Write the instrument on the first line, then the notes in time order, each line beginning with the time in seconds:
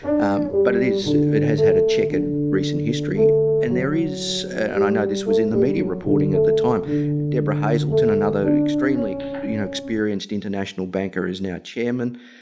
tuba
0.03 D4
0.52 G3
1.05 D3
1.56 A3
2.09 D3
3.16 A3
3.69 F#3
4.73 G3
5.26 A3
5.54 G3
5.76 F#3
6.06 D3
6.33 A3
6.85 D3
7.90 A3
8.43 D4
8.94 C#4